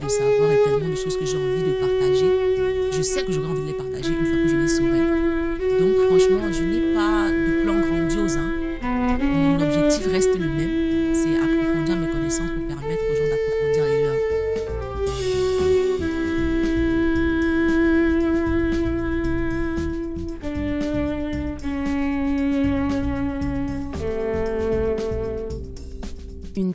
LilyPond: \new Staff \with { instrumentName = "viola" } { \time 4/4 \tempo 4 = 75 gis'4 fis'2.~ | fis'4 e'2 fis'4 | e'2. b8 cis'8 | d'8 fis'8 e'2. |
a'2~ a'8 g'8 fis'4 | e'1~ | e'4. d'4. cis'4~ | cis'2 a2 | }